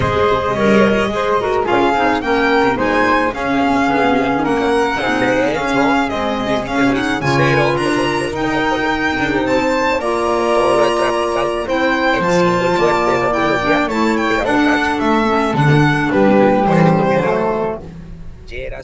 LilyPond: <<
  \new Staff \with { instrumentName = "violin" } { \time 4/4 \tempo 4 = 108 dis''2. f''4 | g''4 gis''4 f''2 | fis''2 f''4 dis''4 | f''8 fis''8 gis''4 ais''4 g''4~ |
g''4 a''4 ais''2~ | ais''4 g''4 a''2 | g''4 a''8 g''8 fis''4 e''4 | fis''4 b'4 c''2 | }
  \new Staff \with { instrumentName = "flute" } { \time 4/4 c''4 cis''4 c''8 ais'8 gis'4 | ais'4 c''4 gis'2 | ais'4 gis'2.~ | gis'4 cis''8 b'8 ais'2~ |
ais'4 c''4 d''2~ | d''4 c''2 d''4~ | d''4 cis''4 a'2~ | a'4 g'2 a'4 | }
  \new Staff \with { instrumentName = "clarinet" } { \time 4/4 gis'4 ais'4 gis'8 fis'8 f'8 dis'8 | cis'4 dis'4 cis'2~ | cis'4 dis'4 cis'4 gis4 | cis'8 dis'8 f'2 dis'4~ |
dis'2 f'2~ | f'4 e'4 f'2 | e'8 d'8 e'4 d'4. cis'8 | d'2 g4 a4 | }
  \new Staff \with { instrumentName = "double bass" } { \time 4/4 gis4 g4 gis4 cis'8 c'8 | ais4 gis4 cis'4 b4 | ais4 c'4 cis'4 c'4 | cis'4 cis4 d'4 dis'4~ |
dis'8 d'8 c'4 ais2~ | ais4 c'4 f4 ais4~ | ais4 a4 d'4 a4 | d4 g4 e4 fis4 | }
>>